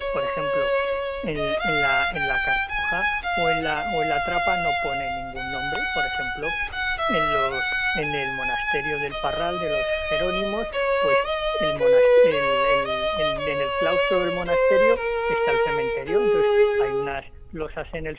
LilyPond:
\new Staff \with { instrumentName = "violin" } { \time 4/4 \tempo 4 = 112 cis''2~ cis''8 dis''8 f''4 | g''4 gis''4 f''8. fis''16 f''4~ | f''2 fis''2 | gis''8 fis''8 e''4 fis''4 gis''4~ |
gis''4 dis''2. | cis''4 dis''4 b'4 cis''4 | dis''4 cis''2 c''4 | ais'2 gis'2 | }